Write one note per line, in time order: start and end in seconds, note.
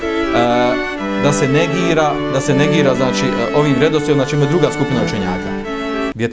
0.00 0.47 C#4
0.00 0.48 E4
0.00 0.25 A4
0.00 0.49 E5
0.25 0.48 G4
0.47 0.96 D4
0.47 1.47 D4
0.47 0.97 F#4
0.47 0.97 F#5
0.97 1.46 G3
0.97 1.46 B4
0.97 1.95 E5
1.46 1.94 A3
1.46 1.97 C#4
1.46 1.71 A4
1.71 1.94 G4
1.94 2.43 D3
1.94 3.45 D4
1.94 2.43 F#4
1.94 2.94 D5
2.45 2.92 F#3
2.45 2.96 A4
2.92 3.41 G3
2.92 3.44 B4
2.92 3.92 E5
3.44 3.90 A3
3.44 3.93 C#4
3.44 5.90 A4
3.90 4.88 D3
3.90 5.65 D4
3.90 5.64 F#5
4.88 5.13 E3
5.14 5.39 F#3
5.40 5.64 G3
5.64 6.12 A3
5.64 6.12 C#4
5.64 6.12 E5
5.90 6.12 G4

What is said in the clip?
uh, da se negira da se negira znači uh, ovim redoslijedom znači ima druga skupina učenjaka gdje